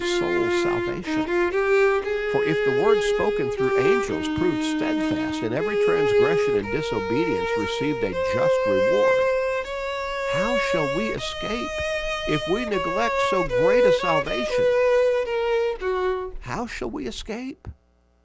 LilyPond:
\new Staff \with { instrumentName = "violin" } { \time 4/4 \tempo 4 = 118 f'2 dis'8 f'8 g'4 | gis'2. g'4 | dis'2. gis'4~ | gis'4 ais'2. |
c''2. cis''4~ | cis''2 dis''2~ | dis''4 cis''4. b'4 cis''8 | dis''8 b'4. ais'4 fis'4 | }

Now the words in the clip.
soul's salvation. For if the word spoken through angels proved steadfast, and every transgression and disobedience received a just reward, how shall we escape if we neglect so great a salvation? How shall we escape